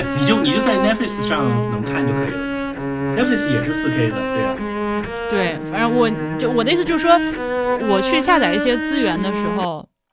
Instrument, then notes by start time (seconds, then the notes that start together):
cello
0.01 C#4
0.45 C4
0.91 G#3
1.82 C#3
2.29 C#4
2.77 C#3
3.20 D4
3.66 D#4
4.10 C4
4.58 G#3
5.04 A#3
5.48 D#3
6.88 D#4
7.35 B3
7.80 C4
8.24 D4
8.69 D#4
9.14 G#3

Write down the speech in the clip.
你就你就在 Netflix 上能看就可以了嘛？Netflix 也是 4K 的，对呀。对，反正我就我的意思就是说，我去下载一些资源的时候，